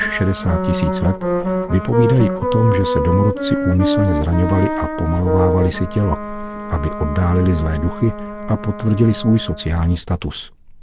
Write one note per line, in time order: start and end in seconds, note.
0.00 0.47 G#3
0.47 1.18 F#3
1.20 1.43 F3
1.43 1.67 F#3
1.67 1.90 G#3
1.90 2.14 A#3
2.18 2.39 F#3
2.39 3.34 B3
3.34 3.77 C#4
3.77 4.24 D4
4.31 5.23 D#4
5.23 5.70 D#3
5.72 9.98 G#3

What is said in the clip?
60 tisíc let, vypovídají o tom, že se domorodci úmyslně zraňovali a pomalovávali si tělo, aby oddálili zlé duchy a potvrdili svůj sociální status.